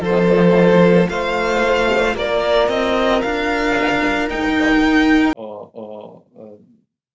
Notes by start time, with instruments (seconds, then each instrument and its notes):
0.00 cello F3, viola F4, violin A4 C5
1.09 cello A3, violin C5 F5
2.15 cello A#3, violin A#4 D5
2.68 cello C4, violin D#5
3.21 cello D4, violin F5
4.29 viola D#4, cello D#4, violin G5